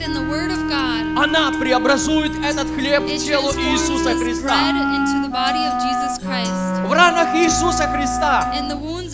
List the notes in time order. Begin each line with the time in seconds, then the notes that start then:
0.02 D#4
3.53 E4
4.42 C#4
5.29 B3
6.20 F#3
7.03 B3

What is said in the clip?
in the Word of God, она преобразует этот хлеб в тело Иисуса Христа. into the body of Jesus Christ. В ранах Иисуса Христа In the wounds